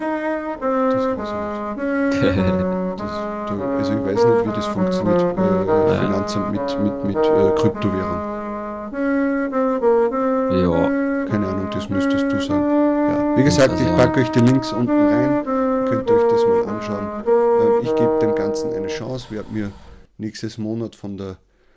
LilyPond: \new Staff \with { instrumentName = "bassoon" } { \time 4/4 \tempo 4 = 101 dis'4 c'4 gis4 cis'4 | fis4 gis4 cis4 ais8 gis8 | fis8 f8 fis8 dis8 gis4 cis4 | dis4 gis2 cis'4 |
c'8 ais8 c'4 cis'4 gis4 | cis'4 d'2 dis'4~ | dis'4 d'4 c'4 ais4 | gis4 ais4 dis2 | }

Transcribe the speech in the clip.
Das weiß ich nicht. das, da, also ich weiß nicht, wie das funktioniert, äh, ja. Finanzamt mit, mit, mit äh, Kryptowährung. Ja. Keine Ahnung, das müsstest du sagen. Ja, wie gesagt, also, ich packe ja. euch die Links unten rein, da könnt ihr euch das mal anschauen. Ähm, ich gebe dem Ganzen eine Chance, werde mir nächstes Monat von der